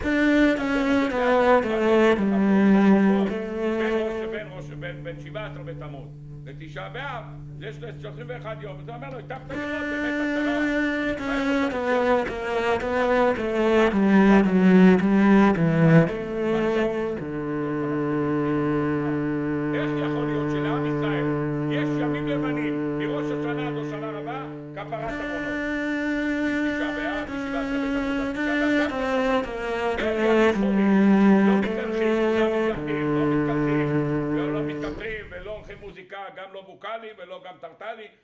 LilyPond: \new Staff \with { instrumentName = "cello" } { \time 4/4 \tempo 4 = 55 d'8 cis'8 b8 a8 g4 a4 | d1~ | d8. d'4. cis'8 b8 ais8 b16~ | b16 a8 g8 fis8 g8 e8 a4 d16~ |
d1~ | d2. d'4~ | d'4 cis'4 d'8 c'8 ais8 a8 | g4 a4 d2 | }